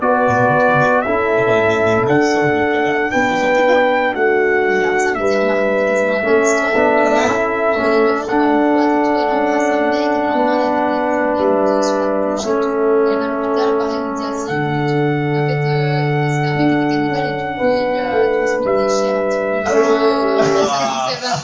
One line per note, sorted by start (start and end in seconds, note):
0.00 1.03 B3
0.00 1.05 F#4
0.00 1.05 B4
0.00 1.01 D5
1.01 2.07 C#4
1.01 2.10 E4
1.01 3.12 A4
1.01 2.05 E5
2.07 3.10 D4
2.07 6.22 D4
2.07 3.11 F#5
3.11 4.15 B3
3.11 4.13 B4
3.11 4.14 G5
4.13 5.17 A3
4.13 5.17 F#4
4.13 5.14 F#5
5.14 6.21 G3
5.14 6.23 B4
5.14 8.25 E5
6.21 6.73 A3
6.21 6.74 C#4
6.21 10.35 A4
6.74 7.26 B3
6.74 7.24 D4
7.24 7.78 C#4
7.24 7.76 E4
7.76 8.29 A3
7.76 8.28 C#4
8.27 9.30 D4
8.27 12.42 D4
8.27 11.37 F#5
9.30 10.33 C#4
10.33 11.37 B3
10.33 12.42 B4
11.37 12.41 G3
11.37 14.47 E5
12.43 14.49 A3
12.43 14.50 C#4
12.43 17.56 A4
14.47 16.56 D3
14.47 19.67 D4
14.47 18.60 F#5
16.56 17.07 D4
17.07 17.59 C#4
17.56 18.11 B3
17.56 19.63 B4
18.11 18.63 A3
18.64 19.65 G3
18.64 20.69 E5
19.65 20.69 A3
19.65 20.69 C#4
19.65 20.17 A4
20.20 20.69 G4